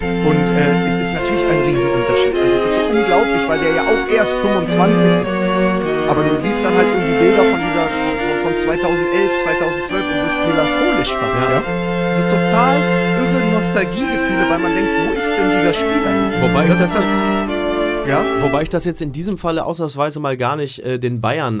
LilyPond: <<
  \new Staff \with { instrumentName = "violin" } { \time 4/4 \tempo 4 = 103 f''2. cis''4 | dis''4 f''4 fis''4 dis''4 | d''4 cis''4 dis''4 f''4~ | f''2. a''4~ |
a''4 g''4 f''4 e''4 | f''1 | g''4 a''4 f''4 e''4 | f''8 g''8 e''4 d''4 e''4 | }
  \new Staff \with { instrumentName = "violin" } { \time 4/4 a'2 c''4 ais'4 | gis'2 fis'2 | gis'4 fis'2 gis'4 | a'4 ais'2 c''4~ |
c''4 d''2 c''4~ | c''1~ | c''8 ais'8 a'2.~ | a'4 ais'4 f'4 g'4 | }
  \new Staff \with { instrumentName = "viola" } { \time 4/4 c'2 f'4. fis'8 | f'8 dis'8 cis'2 b4~ | b4 ais2 b4 | c'4 d'8 dis'8 f'2~ |
f'4 d'2 g'4 | a'1 | e'2 d'4 cis'4 | d'2. cis'4 | }
  \new Staff \with { instrumentName = "cello" } { \time 4/4 f2 a4 ais4 | c'4 cis'4 ais4 b4 | f4 fis4 dis4 gis4 | a4 ais8 c'8 d'8 dis'8 f'4~ |
f'4 b2 c'4 | f1 | c'4 cis'4 d'4 a8 g8 | f4 g4 a2 | }
>>